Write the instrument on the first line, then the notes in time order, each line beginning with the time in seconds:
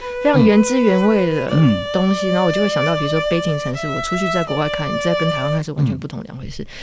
violin
0.00 B4
1.48 D5
3.74 E5
4.47 D5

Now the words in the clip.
非常原汁原味的嗯东西，然后我就会想到，比如说《悲情城市》，我出去在国外看，你在跟台湾看是完全不同两回事。